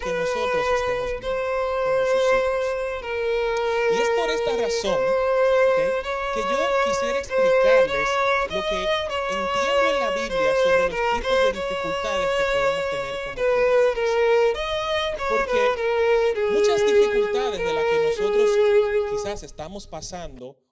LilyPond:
\new Staff \with { instrumentName = "violin" } { \time 4/4 \tempo 4 = 99 b'2 c''2~ | c''4 ais'2. | c''2 cis''2 | c''4 cis''4 dis''4 cis''4~ |
cis''4 c''4 ais'8 c''8 cis''4~ | cis''2 b'4 ais'4 | dis''4 cis''8 b'8 ais'4 gis'4~ | gis'4 ais'4 gis'2 | }